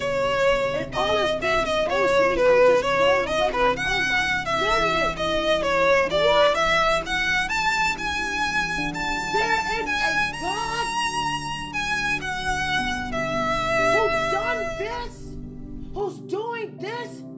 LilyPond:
\new Staff \with { instrumentName = "violin" } { \time 4/4 \tempo 4 = 128 cis''2 dis''4 e''8 dis''8 | cis''4 b'4 cis''4 dis''8 b'8 | fis''4. e''4. dis''4 | cis''4 d''4 e''4 fis''4 |
a''4 gis''2 a''4~ | a''4 gis''4 ais''2~ | ais''4 gis''4 fis''2 | e''1 | }